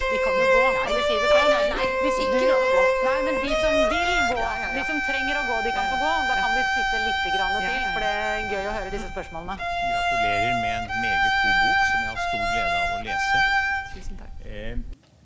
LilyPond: \new Staff \with { instrumentName = "violin" } { \time 4/4 \tempo 4 = 138 c''2 d''2 | c''1 | dis''4 f''4 g''2~ | g''1~ |
g''1~ | g''2 f''2~ | f''4 g''2. | f''2 g''2 | }